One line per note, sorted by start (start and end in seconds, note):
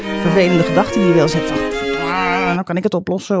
0.00 0.43 G3
0.00 0.22 D#4
0.00 0.45 A#4
0.00 0.44 D#5
0.22 0.42 C#4
0.42 0.87 A3
0.42 0.84 C4
0.42 0.87 C5
0.42 0.65 F5
0.65 0.84 D#5
0.84 1.31 A#3
0.84 1.52 A#4
0.84 1.27 C#5
0.90 1.29 F4
1.29 1.72 C4
1.29 1.70 D#4
1.29 1.71 D#5
1.52 2.14 G#4
1.70 2.56 C#4
1.70 2.15 C#4
1.70 2.14 F5
2.14 2.56 A#3
2.14 2.56 A#4
2.14 2.56 G5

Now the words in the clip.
vervelende gedachten die je wel eens hebt. Van, nou kan ik het oplossen.